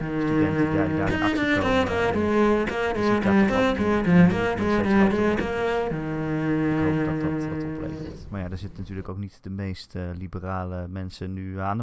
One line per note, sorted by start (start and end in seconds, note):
0.00 1.07 D#3
1.10 1.36 D#4
1.36 1.61 D4
1.61 1.87 C4
1.87 2.13 A#3
2.13 2.67 G#3
2.69 2.95 A#3
2.95 3.22 G#3
3.23 3.49 G3
3.49 3.75 C4
3.77 4.04 G#3
4.05 4.30 F3
4.30 4.57 A#3
4.58 4.84 G#3
4.84 5.11 G3
5.11 5.38 G#3
5.39 5.91 A#3
5.91 8.05 D#3